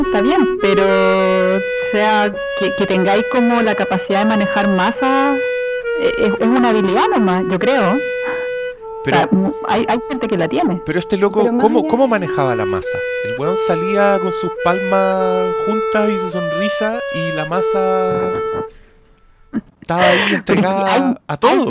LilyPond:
\new Staff \with { instrumentName = "clarinet" } { \time 4/4 \tempo 4 = 103 fis'4 gis'8 ais'8 b'2 | cis''4 b'2 cis''4~ | cis''8 b'4. ais'4 fis'4~ | fis'4 b'2 a'4~ |
a'1~ | a'4 fis'4 b'4 a'4~ | a'4 b'4 a'2 | d''4 cis''4 a'2 | }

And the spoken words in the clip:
está bien, pero o sea, que, que tengáis como la capacidad de manejar masa eh, es, es una habilidad nomás, yo creo. Pero, O sea, mu- hay, hay gente que la tiene. pero este loco, Pero ¿cómo, allá ¿cómo de- manejaba la masa? El weón salía con sus palmas juntas y su sonrisa y la masa estaba ahí entregada hay, a hay todo.